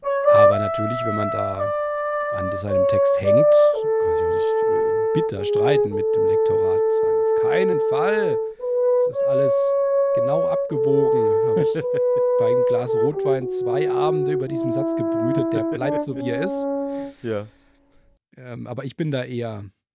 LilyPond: \new Staff \with { instrumentName = "horn" } { \time 4/4 \tempo 4 = 112 cis''8 d''8 e''2 d''4~ | d''4 cis''4 d''4 a'4~ | a'2 gis'4 a'4~ | a'1 |
b'4 cis''2. | a'2 b'2 | a'8 g'8 fis'2 e'4~ | e'4. d'8 cis'2 | }